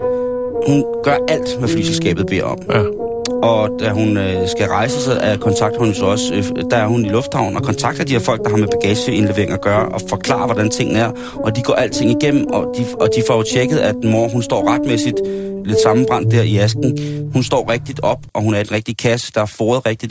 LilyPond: \new Staff \with { instrumentName = "tuba" } { \time 4/4 \tempo 4 = 111 b4 ais4 b4 e4 | fis4 gis8 ais8 b2 | ais4 b4 ais4 b4~ | b4 cis'4 cis4 fis8 gis8 |
ais8 b8 cis'4 fis4 b4~ | b4 cis'4 d'4 b4 | a4 b4 cis'4 d'4 | g4 a4 a,4 d4 | }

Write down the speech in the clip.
Hun gør alt, hvad flyselskabet beder om. Ja. Og da hun øh, skal rejse, så er, kontakter hun så også, øh, der er hun i lufthavnen, og kontakter de her folk, der har med bagageindlevering at gøre, og forklarer, hvordan tingene er. Og de går alting igennem, og de, og de får jo tjekket, at mor, hun står retmæssigt lidt sammenbrændt der i asken. Hun står rigtigt op, og hun er i en rigtig kasse, der er foret rigtigt,